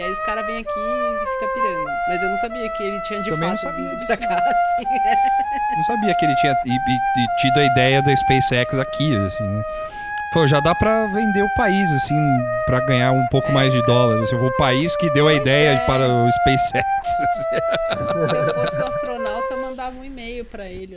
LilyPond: \new Staff \with { instrumentName = "flute" } { \time 4/4 \tempo 4 = 97 dis''4 d''4 c''4 f''4 | e''2~ e''8. f''4 g''16~ | g''8. gis''4 f''4 g''4 f''16~ | f''8. g''4 dis''2~ dis''16 |
gis''2 g''4. f''8 | dis''4 f''8 dis''8 d''4 c''4 | d''4 e''4 f''4 g''8 f''8 | e''4 d''2 c''4 | }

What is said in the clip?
aí os caras vêm aqui e fica pirando. Mas eu não sabia que ele tinha de Também não fato vindo disso, pra não. cá, assim. Não sabia que ele tinha e- e- e tido a ideia da SpaceX aqui, assim, né? Pô, já dá pra vender o país, assim, pra ganhar um pouco É, mais de dólar. Assim, o país que deu a ideia é. para o SpaceX. Se eu fosse o astronauta, eu mandava um e-mail pra ele